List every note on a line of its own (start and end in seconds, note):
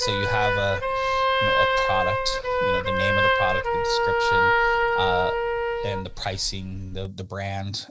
0.00 0.81 B4
0.81 2.42 C5
2.43 2.83 B4
2.84 3.64 C5
3.64 6.05 A#4